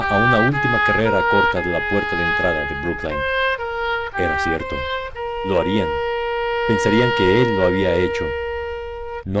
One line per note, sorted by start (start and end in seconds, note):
0.00 0.51 G4
0.52 1.03 G#4
1.03 1.55 A#4
1.55 3.09 G#4
3.10 3.58 C5
3.58 4.09 A#4
4.13 4.58 G4
4.58 5.10 C5
5.14 9.23 A#4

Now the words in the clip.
a una última carrera corta de la puerta de entrada de Brookline. Era cierto. Lo harían pensarían que él lo había hecho. ¿No